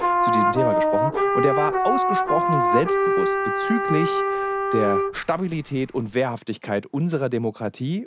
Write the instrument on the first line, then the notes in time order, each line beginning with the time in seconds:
trombone
0.00 F4
0.55 D#4
1.16 G4
1.72 F#4
2.27 F4
2.85 G4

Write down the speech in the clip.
zu diesem Thema gesprochen und er war ausgesprochen selbstbewusst bezüglich der Stabilität und Wehrhaftigkeit unserer Demokratie.